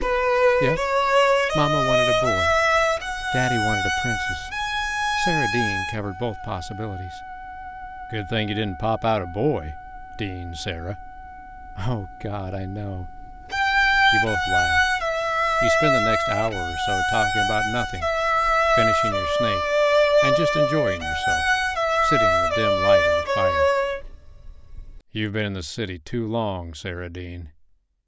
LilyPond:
\new Staff \with { instrumentName = "violin" } { \time 4/4 \tempo 4 = 80 b'4 cis''4 dis''4 e''4 | fis''2 gis''2 | fis''1~ | fis''1~ |
fis''2 g''4 fis''4 | e''2 fis''2 | e''4. d''2~ d''8 | fis''4 e''4 d''4 cis''4 | }